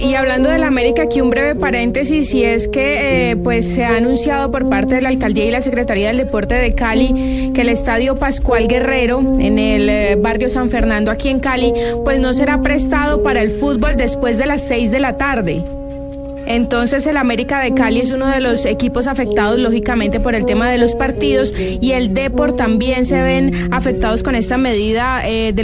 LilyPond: \new Staff \with { instrumentName = "tuba" } { \time 4/4 \tempo 4 = 78 cis'8 c'8 ais4 fis4 gis4 | f4 ais4 c'4 cis'4~ | cis'4 c'4 cis'4 ais4 | c'4 gis4 cis'4 ais4 |
c'4 gis4 cis'2~ | cis'2. c'4 | cis'4 gis4 cis'8 b8 ais8 gis8 | fis4 b4 f4 fis4 | }